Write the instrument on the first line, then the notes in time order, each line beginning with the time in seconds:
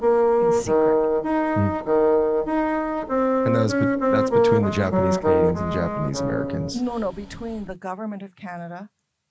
bassoon
0.00 A#3
0.66 D#3
1.22 D#4
1.85 D#3
2.45 D#4
3.08 C4
3.67 C#4
4.00 C4
4.30 A#3
4.61 G#3
4.90 F#3
5.22 D#3
5.54 G#3
6.11 C#3